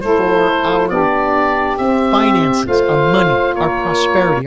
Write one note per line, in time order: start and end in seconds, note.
0.00 0.89 A3
0.00 0.89 E4
0.00 0.89 A4
0.00 0.88 C5
0.89 1.78 B3
0.89 1.78 D4
0.89 2.66 G4
0.89 1.77 D5
1.77 2.66 C4
1.77 2.63 C4
1.77 2.65 E5
2.63 3.55 A3
2.63 4.40 F4
2.63 3.53 C5
2.63 3.55 F5
3.53 4.42 A#3
3.53 4.42 A#4
3.53 4.42 C#5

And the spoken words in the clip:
for our finances, our money, our prosperity,